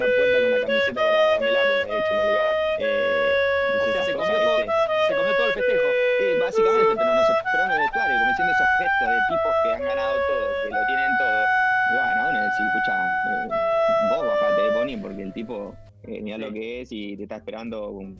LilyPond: \new Staff \with { instrumentName = "clarinet" } { \time 4/4 \tempo 4 = 129 b'4. cis''8 dis''4 cis''4 | dis''2 cis''2~ | cis''4 dis''4 e''8 dis''8 cis''4 | b'2 a'4 e''4 |
fis''8 g''16 a''16 g''4 fis''4 g''8 fis''8 | e''4 cis''2 fis''4~ | fis''1~ | fis''4 e''4. d''4. | }